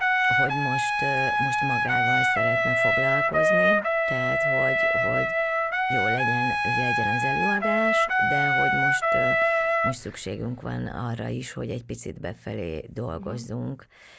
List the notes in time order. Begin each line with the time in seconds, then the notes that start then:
0.00 F#5
0.49 G#5
1.89 F#5
2.36 E5
3.33 D#5
3.83 E5
5.71 F#5
6.17 G#5
7.61 E5
8.09 F#5
9.01 E5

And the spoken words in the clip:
hogy most, most magával szeretne foglalkozni, tehát hogy, hogy jó legyen, legyen az előadás, de hogy most, most szükségünk van arra is, hogy egy picit befelé dolgozzunk,